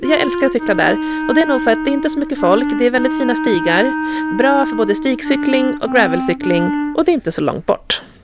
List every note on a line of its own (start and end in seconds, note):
0.00 0.55 F4
0.55 2.30 D#4
2.34 2.90 D4
2.90 5.20 D#4
5.20 5.78 D4
5.81 6.38 C4
6.38 6.96 D4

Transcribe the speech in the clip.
Jag älskar att cykla där. Och det är nog för att det är inte så mycket folk, det är väldigt fina stigar. Bra för både stigcykling och gravelcykling och det är inte så långt bort.